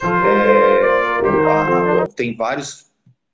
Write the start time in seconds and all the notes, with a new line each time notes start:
0.00 F3 F4 A4 C5
0.20 G3 A#4
0.42 A3 C5
0.81 A#3 D5
1.05 A#4
1.23 D#3 G4 C5
1.44 D#4
1.65 F3 C4 A4
1.85 D4
1.97 D#4